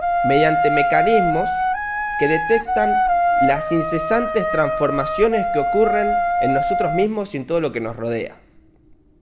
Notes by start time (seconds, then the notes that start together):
0.00 F5
1.32 F#5
1.73 G#5
2.65 F#5
3.08 F5
3.53 D#5
5.29 F5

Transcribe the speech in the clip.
mediante mecanismos que detectan las incesantes transformaciones que ocurren en nosotros mismos y en todo lo que nos rodea.